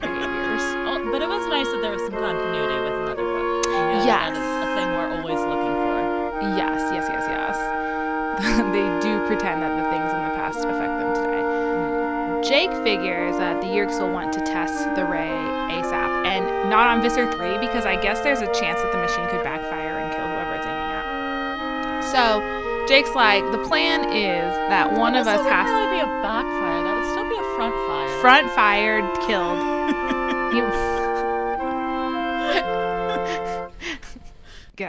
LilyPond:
<<
  \new Staff \with { instrumentName = "flute" } { \time 4/4 \tempo 4 = 57 cis''2 dis''4 cis''8 g''8 | gis''4 f''4 g''2 | gis''4 g''4 f''2~ | f''4. g''4 gis''4 g''8~ |
g''8 f''2 g''4.~ | g''8 gis''4 ais''4 gis''8 g''4 | a''4 ais''2 a''4~ | a''4 g''4. f''4. | }
  \new Staff \with { instrumentName = "oboe" } { \time 4/4 gis'4 ais'4 c''4 cis''4 | c''4 ais'2.~ | ais'1~ | ais'2~ ais'8 c''8 d''8 dis''8~ |
dis''4. d''4 dis''4.~ | dis''2~ dis''8 ais'4. | c''4 d''4 c''2 | d''2 c''2 | }
  \new Staff \with { instrumentName = "clarinet" } { \time 4/4 f'2 fis'4 f'4 | dis'4 f'4 dis'2 | f'4 dis'4 d'2 | dis'8 f'8 d'8 dis'4. f'8 g'8 |
dis'8 c''4 ais'2~ ais'8~ | ais'8 dis'8 gis'4 g'8 f'8 dis'4~ | dis'4 f'4 g'4 f'4~ | f'2 e'4 a'4 | }
  \new Staff \with { instrumentName = "bassoon" } { \time 4/4 cis'4 ais4 a4 ais4 | c'4 d'4 dis'2 | d'4 dis'4 ais2 | c'8 d'8 ais8 dis'8 d'8 c'4 ais8~ |
ais8 a4 ais4 dis'4. | cis'8 c'4 ais8 c'8 d'8 dis'8 d'8 | c'4 d'4 e'4 f'8 e'8 | d'8 c'8 ais4 c'4 f4 | }
>>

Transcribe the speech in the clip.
behaviors. Oh, but it was nice that there was some continuity with another book. You know, that, that is a thing we're always looking for. Yes, yes, yes, yes. they do pretend that the things in the past affect them today. Mm. Jake figures that the Yeerks will want to test the ray ASAP and not on Visser 3 because I guess there's a chance that the machine could backfire and kill whoever it's aiming at. So Jake's like, the plan is that one of us has wouldn't really be a backfire. That would still be a front fire. front fired, killed. he get